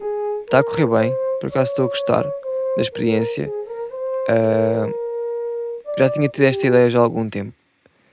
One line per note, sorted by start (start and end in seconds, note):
0.00 0.47 G#4
0.47 0.96 A#4
0.97 1.46 C5
1.49 2.42 C#5
2.42 2.91 C5
2.92 3.41 A#4
3.42 3.66 G#4
3.66 3.90 A#4
3.90 4.38 C5
4.39 5.84 A#4
5.84 6.33 D5
6.34 6.82 G4